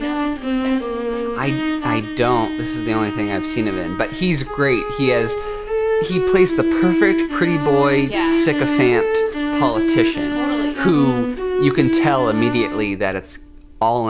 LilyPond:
\new Staff \with { instrumentName = "viola" } { \time 4/4 \tempo 4 = 148 d'4 c'4 ais4. dis'8~ | dis'8 d'8 dis'2.~ | dis'2. gis'4~ | gis'2 a'4 fis'4 |
e'2 d'2 | e'4 d'4 a'4 d'4 | e'4 d'4. cis'8 b4 | fis'4 e'4 d'2 | }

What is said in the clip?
know if he's been in anything? I I don't. This is the only thing I've seen him in, but he's great. He has he plays the perfect pretty boy Yeah. sycophant politician. Totally. Who you can tell immediately that it's all